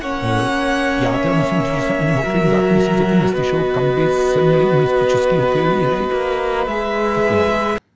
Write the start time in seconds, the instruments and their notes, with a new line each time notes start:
0.00 cello A#3, viola C#4, violin C#5 F#5
1.12 violin E5
2.22 cello F#3, viola F#4, violin A#4
3.32 cello B3, violin B4 D#5
6.11 cello A#3
6.66 cello G#3, viola G#4, violin E5